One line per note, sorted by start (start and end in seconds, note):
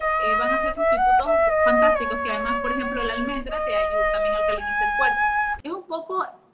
0.00 0.74 D#5
0.76 0.97 E5
0.97 1.21 F#5
1.25 1.50 E5
1.50 1.95 D#5
1.95 3.43 C#5
3.48 4.57 D#5
4.57 5.56 G#5